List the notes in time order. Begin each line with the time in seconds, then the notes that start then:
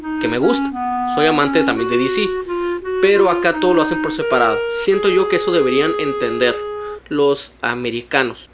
0.00 D#4
0.38 C#4
0.71 B3
1.40 C#4
1.74 F#4
2.45 F4
2.81 F#4
3.11 F4
3.49 D#4
4.18 A#4
4.89 G#4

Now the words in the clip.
Que me gusta. Soy amante también de DC. Pero acá todo lo hacen por separado. Siento yo que eso deberían entender los americanos.